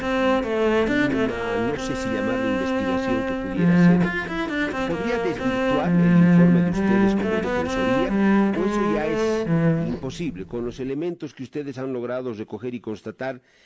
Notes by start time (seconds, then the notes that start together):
0.00 C4
0.43 A3
0.87 D4
1.13 A3
1.29 A#3
1.76 C4
3.56 F3
4.04 F4
4.27 E4
4.48 D4
4.72 C4
4.90 A#3
5.39 C4
5.83 F3
6.72 G3
7.22 A3
7.43 B3
7.65 C4
8.08 G3
8.55 G#3
9.00 A3
9.46 E3